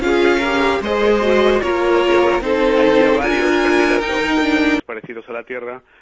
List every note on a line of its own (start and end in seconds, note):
0.00 0.80 C#4
0.00 0.40 F4
0.00 0.38 G#4
0.00 0.81 F5
0.38 0.84 G4
0.38 0.78 A#4
0.80 1.60 G#3
0.80 1.22 G#4
0.80 1.62 C5
0.80 1.61 D#5
1.22 1.62 F#4
1.61 2.40 A#3
1.61 2.42 F4
1.61 2.43 A#4
1.61 2.41 C#5
2.40 3.20 C4
2.40 3.22 D#4
2.40 3.21 A4
2.40 3.21 C5
3.21 4.00 D4
3.21 4.02 F4
3.21 4.80 A#4
3.21 4.00 G#5
4.00 4.79 D#4
4.00 4.41 D#4
4.00 4.80 G5
4.41 4.80 D4